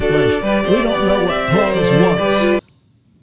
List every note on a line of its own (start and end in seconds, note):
0.00 0.42 D4
0.00 0.41 F#4
0.00 0.42 A4
0.00 1.28 D5
0.42 0.64 G3
0.42 1.52 G4
0.42 0.64 B4
0.64 0.88 A3
0.64 0.86 C5
0.87 1.28 B3
0.87 1.49 D5
1.28 1.71 C4
1.28 1.72 E5
1.49 1.63 A4
1.49 2.14 C5
1.66 1.75 A#4
1.73 2.17 F3
1.73 2.17 A4
1.73 2.59 D5
2.17 2.59 G3
2.17 2.39 G4
2.17 2.59 B4
2.39 2.59 F4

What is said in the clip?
flesh. We don't know what Paul's was.